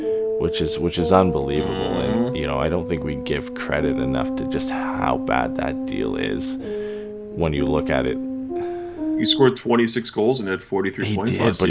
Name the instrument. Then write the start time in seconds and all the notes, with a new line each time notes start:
tuba
0.00 A3
0.98 A#3
1.89 B3
3.78 C4
6.63 G#3
7.56 C4
8.49 F4
8.97 D#4